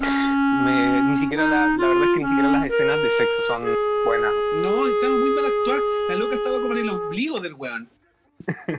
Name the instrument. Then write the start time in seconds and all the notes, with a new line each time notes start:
clarinet
0.00 C#4
1.34 D#4
1.77 F4
2.20 C#4
2.68 A#4
3.61 G#4